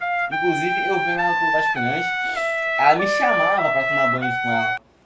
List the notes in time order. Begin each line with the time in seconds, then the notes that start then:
0.00 F5
0.31 G5
1.18 A5
1.76 F#5
2.36 E5
2.98 D5
3.58 E5
4.21 F#5